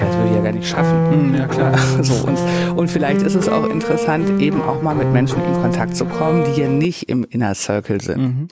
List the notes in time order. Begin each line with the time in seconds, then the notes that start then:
0.00 F3
0.75 E3
1.52 C3
2.28 F3
3.04 G3
3.43 A3
3.79 A#3
4.18 G3
4.54 D#3
4.93 C3
5.34 F3
6.10 A#3